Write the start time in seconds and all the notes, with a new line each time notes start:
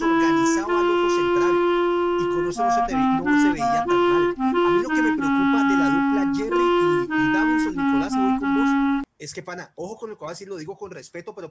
0.00 E4
0.65 F4
2.55 A#3
2.89 C4
3.22 D4
3.56 A#3
3.85 F4
4.36 C4
4.52 F4
4.85 D#4
5.16 C#4
6.48 F4
7.06 D#4
7.73 C#4
8.08 C4
8.38 C#4